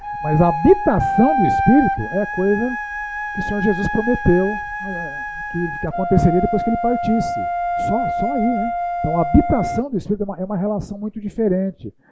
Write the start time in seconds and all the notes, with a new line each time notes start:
0.00 G#5
0.98 G5
1.95 G#5
5.89 F5